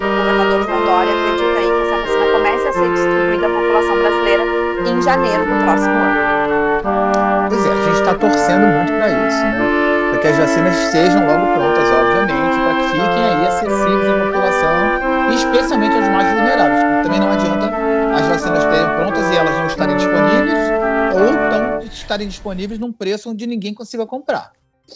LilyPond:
<<
  \new Staff \with { instrumentName = "flute" } { \time 4/4 \tempo 4 = 88 dis''2 d''4 c''4~ | c''4 d''2 c''4 | ais'4 a'4 g'4 d''4 | f''4 e''4 d''4 e''4 |
f''4 g''2 f''4 | d''4 g''2 a''8 g''8 | f''4 e''2 d''4 | cis''4 d''4 e''4 d''4 | }
  \new Staff \with { instrumentName = "oboe" } { \time 4/4 ais'4 c''4. ais'4. | a'4 ais'2~ ais'8 a'8~ | a'8 g'4 fis'8 d'4 ais'4 | a'1~ |
a'4 d''4 c''2 | b'4 d''4 c''8 ais'8 a'4~ | a'4 b'4 a'8 g'8 fis'4 | g'4 a'4. g'8 fis'4 | }
  \new Staff \with { instrumentName = "clarinet" } { \time 4/4 g'4 f'2 g'4 | f'2.~ f'8. dis'16 | d'2 ais4 g'4 | d'4~ d'16 cis'8. f'4 e'4 |
d'8 f'4. e'4 a'4 | g'4. f'8 e'2 | d'2 cis'4 a4 | e'4 d'4. cis'8 a4 | }
  \new Staff \with { instrumentName = "bassoon" } { \time 4/4 g4 a4 ais4 dis4 | f4 ais2 f4 | g4 d4 g2 | d4 a4 d'4 cis'4 |
d'4 ais4 c'4 f4 | g4 b4 c'4 cis'4 | d'4 g4 a4 d4 | e4 fis8 g8 a4 d4 | }
>>